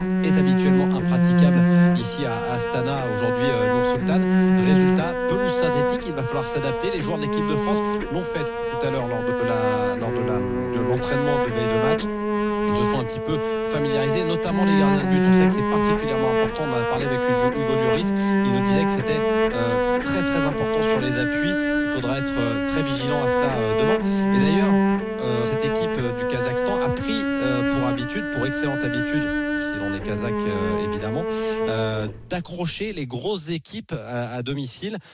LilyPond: \new Staff \with { instrumentName = "cello" } { \time 4/4 \tempo 4 = 60 fis4 f4 ais4 b4 | fis4 b4 ais4 gis4 | ais4 b4 b,4 b8 a8 | gis4 a4. g8 fis8 gis8 |
a8 ais8 b8 a8 g4 a8 b8 | cis'8 a8 d'4 cis'4 b8 a8 | g4 a4 b4 cis'4 | d'2 gis4 a4 | }